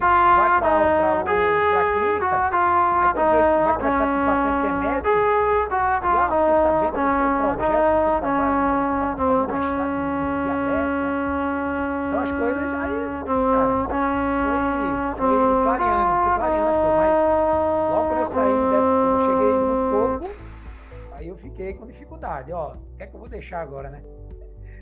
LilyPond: \new Staff \with { instrumentName = "trombone" } { \time 4/4 \tempo 4 = 95 f'4 dis'4 gis'4. fis'8 | f'4 dis'4 cis'2 | gis'4 fis'8 f'8 dis'4 cis'4 | dis'4 cis'4. c'8 cis'4~ |
cis'1~ | cis'4 c'4 cis'2 | c'4 f'4 dis'2~ | dis'4 c'2. | }